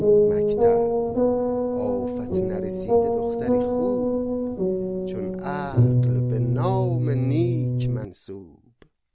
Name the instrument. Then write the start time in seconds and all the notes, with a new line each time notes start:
tuba
0.00 G#3
0.57 A#3
1.14 B3
2.31 F#3
2.87 A#3
3.45 B3
4.57 F#3
5.76 B2